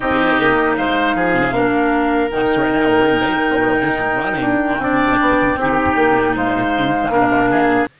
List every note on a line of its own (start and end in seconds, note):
0.00 0.39 C4
0.00 1.53 D#4
0.00 0.76 G4
0.00 0.75 D#5
0.39 0.77 A#3
0.76 1.14 G#3
0.76 1.16 C5
0.76 2.30 F5
1.14 1.51 F3
1.14 1.54 G#4
1.51 2.28 A#3
1.51 2.30 D4
1.51 4.82 A#4
2.30 3.84 D#3
2.30 4.80 D#4
2.30 6.35 G5
3.84 4.41 D#4
4.41 4.78 D4
4.78 5.17 C4
4.78 5.57 D4
4.78 5.59 D5
5.20 5.55 B3
5.55 5.94 C4
5.55 7.12 D#4
5.55 6.35 G4
5.95 6.33 A#3
6.35 7.09 G#3
6.35 7.11 C5
6.35 7.87 F5
7.09 7.86 A#3
7.09 7.87 D4
7.09 7.50 A#4
7.50 7.87 G#4